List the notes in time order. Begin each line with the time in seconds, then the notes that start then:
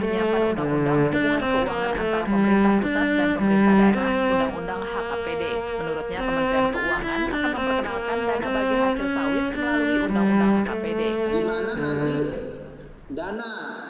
0.00 A3
0.57 D3
1.12 D4
1.39 C4
1.66 A#3
1.97 A3
2.26 G3
2.82 D4
3.38 G3
3.94 C4
4.49 A#3
6.18 C4
6.73 F4
7.02 E4
7.31 D4
7.56 C4
7.86 A#3
8.43 C4
8.96 C#4
9.55 D4
10.09 G3
10.67 A3
11.75 D3